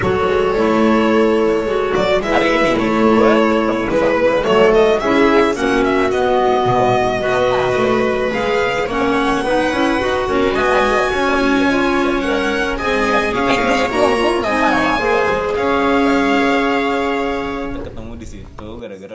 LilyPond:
<<
  \new Staff \with { instrumentName = "violin" } { \time 4/4 \tempo 4 = 108 cis''2.~ cis''8 d''8 | e''4 cis''2 b'4 | cis''8 dis''8 e''4 fis''8 e''8 dis''4~ | dis''2. f''4 |
fis''2. gis''4~ | gis''2 fis''4 gis''4 | f''4 ais''4 gis''2 | f''1 | }
  \new Staff \with { instrumentName = "viola" } { \time 4/4 a'1 | b'4 a'2 b'4 | a'4 gis'4 fis'2~ | fis'4 b'2. |
cis''4 b'4. ais'8 dis''4 | cis''2. dis''4 | cis''2 dis''8 cis''8 c''4 | cis''1 | }
  \new Staff \with { instrumentName = "clarinet" } { \time 4/4 fis'4 e'2 fis'4 | e'1 | a4 e'4 cis'4 b4~ | b4 fis'2 gis'4 |
cis'4 dis'8 e'8 fis'2~ | fis'4 f'4 ais'4 gis'4~ | gis'4 fis'8 f'8 dis'4 gis'4~ | gis'1 | }
  \new Staff \with { instrumentName = "double bass" } { \time 4/4 fis8 gis8 a2 gis8 fis8 | gis4 a2 gis4 | fis4 cis'4 ais4 b4 | b,4 b4 a4 gis4 |
ais4 b8 cis'8 dis'8 cis'8 b4 | cis'2. c'4 | cis'8 c'8 ais4 c'4 ais8 gis8 | cis'1 | }
>>